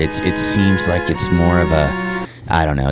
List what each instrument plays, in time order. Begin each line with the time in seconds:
0.00 cello G#3 D#4, viola B4, oboe G#5
0.57 cello F4
1.12 cello F#3 F#4, viola C#5, oboe A#5
1.66 cello F4